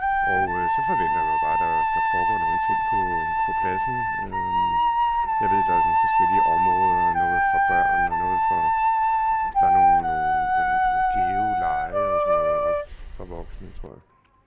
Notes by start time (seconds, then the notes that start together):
0.00 G5
0.46 A5
4.31 A#5
5.26 A5
7.14 G5
8.09 A5
9.54 G5
10.01 F#5
11.91 D5